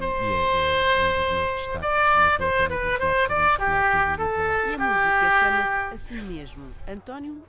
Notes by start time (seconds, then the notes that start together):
0.00 C5
1.81 D5
2.39 C5
2.69 B4
2.99 C5
3.29 D5
3.59 G4
4.17 A4
4.78 G4